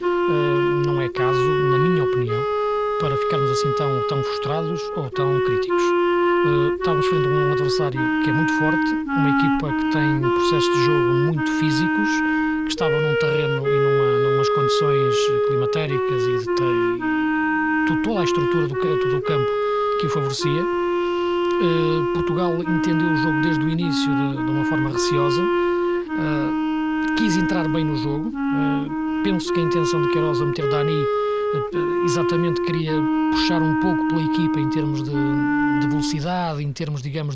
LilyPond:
\new Staff \with { instrumentName = "clarinet" } { \time 4/4 \tempo 4 = 53 f'4 fis'4 gis'2~ | gis'8 fis'8 f'4 fis'4 dis'4 | cis'8 dis'8 f'4 dis'4~ dis'16 ais'8. | gis'2 fis'8 f'8 dis'4 |
f'8 fis'8 gis'4 f'2 | dis'4 cis'8 dis'8 f'4 dis'4~ | dis'4 cis'8 dis'8 f'4 gis'4 | f'4 dis'2 d'4 | }